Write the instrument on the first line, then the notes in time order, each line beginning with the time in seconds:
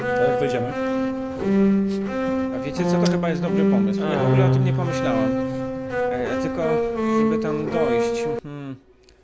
double bass
0.00 B3
0.70 C4
1.42 G3
2.07 C4
2.77 F3
3.46 G3
4.17 C3
4.85 C4
5.90 B3
6.27 C4
6.61 A#3
6.95 A3
7.71 A#3